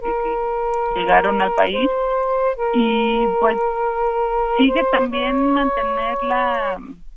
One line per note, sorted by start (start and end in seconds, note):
0.00 1.69 A#4
1.72 2.55 C5
2.55 4.66 A#4
4.66 5.08 C5
5.09 6.76 C#5